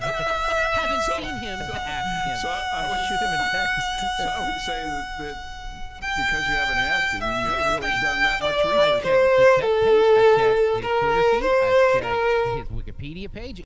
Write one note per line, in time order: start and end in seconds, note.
0.00 1.20 E5
1.22 6.01 F#5
6.01 7.20 G5
7.20 7.80 E5
7.81 8.41 G5
8.41 9.01 D5
9.04 9.61 C5
9.61 10.81 A4
10.81 11.41 A#4
11.41 12.01 C5
12.02 12.62 A#4